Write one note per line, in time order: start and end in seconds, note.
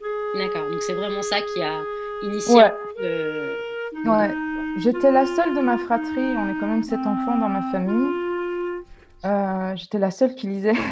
0.00 2.95 G#4
2.95 3.92 A#4
3.92 4.90 D#4
4.91 5.89 F4
5.89 6.86 D#4
6.86 7.85 C4
7.85 8.83 F4